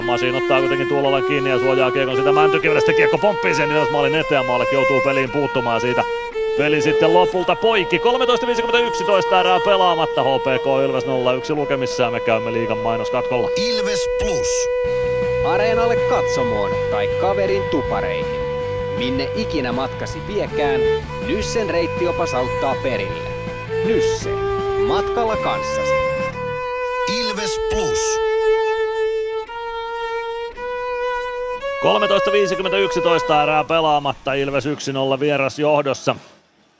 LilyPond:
\new Staff \with { instrumentName = "violin" } { \time 4/4 \tempo 4 = 57 f'4 fis'4 g'8 a'8 ais'4 | c''4 ais'4 a'4 ais'4~ | ais'2. b'4~ | b'1~ |
b'2.~ b'8 a'8 | b'2~ b'8 a'8 g'4 | c''4 b'4 a'2 | ais'4 b'4 cis''4 b'4 | }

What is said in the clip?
Masiin ottaa kuitenkin Tuulolan kiinni ja suojaa kiekon sitä Mäntykivelle. Sitten kiekko pomppii sen Ilves maalin eteen ja joutuu peliin puuttumaan siitä. Peli sitten lopulta poikki. 13.51 toista erää pelaamatta. HPK Ilves 0-1 lukemissa ja me käymme liigan mainoskatkolla. Ilves Plus. Areenalle katsomoon tai kaverin tupareihin. Minne ikinä matkasi viekään, Nyssen reittiopas auttaa perille. Nysse. Matkalla kanssasi. Ilves Plus. 13.51 erää pelaamatta, Ilves 1-0 vieras johdossa.